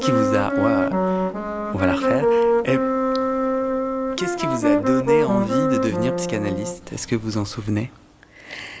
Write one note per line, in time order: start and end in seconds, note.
0.00 0.44 C4
0.46 0.90 C#4
0.91 1.33 F#3
1.33 1.75 G#3
1.75 1.97 C#4
2.01 2.19 C4
2.19 2.63 A#3
2.65 4.17 C4
4.17 4.38 F4
4.38 4.59 E4
4.61 4.81 D4
4.81 5.03 C4
5.05 5.26 A#3
5.26 5.47 G3
5.47 5.89 C4
5.89 6.77 F3